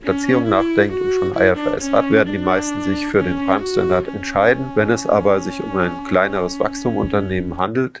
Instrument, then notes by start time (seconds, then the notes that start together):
viola
0.04 C#4
0.45 E4
0.88 F#4
1.34 E4
1.54 D4
1.80 C#4
2.25 D4
3.15 C#4
3.59 F#4
4.04 C#4